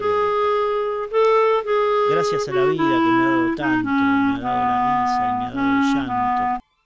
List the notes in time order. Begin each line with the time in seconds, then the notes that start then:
0.00 G#4
1.10 A4
1.64 G#4
2.48 F#4
2.75 E4
3.58 D#4
3.83 C#4
4.41 B3
5.52 C#4
6.05 B3